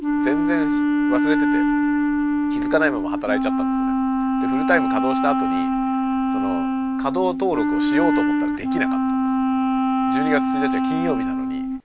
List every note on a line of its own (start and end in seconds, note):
0.00 3.21 D4
3.24 7.50 C4
7.50 8.58 D4
8.61 11.80 C4